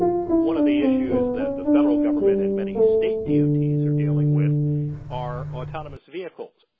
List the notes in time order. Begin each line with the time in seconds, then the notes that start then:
0.00 F4
0.29 E4
0.55 D4
0.81 C4
1.11 B3
1.38 C#4
1.65 D4
2.20 G3
2.75 A3
3.26 D3